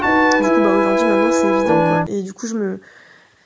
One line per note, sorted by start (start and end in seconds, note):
0.00 0.45 D#4
0.00 0.41 F#4
0.00 2.07 B4
0.00 0.41 A5
0.41 1.64 E4
0.41 1.65 E4
0.41 2.05 G#5
1.65 2.06 E3
1.65 2.07 D4